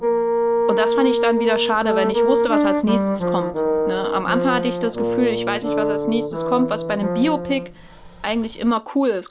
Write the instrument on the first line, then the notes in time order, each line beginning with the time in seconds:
bassoon
0.00 A#3
1.81 A3
2.12 A#3
2.48 D4
2.86 G3
3.18 F3
3.52 D#3
4.26 F3
4.92 A#2
5.61 D3
6.30 E3
6.99 F3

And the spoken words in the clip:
und das fand ich dann wieder schade, wenn ich wusste, was als nächstes kommt. Ne? Am Anfang hatte ich das Gefühl, ich weiß nicht, was als nächstes kommt, was bei einem Biopic eigentlich immer cool ist.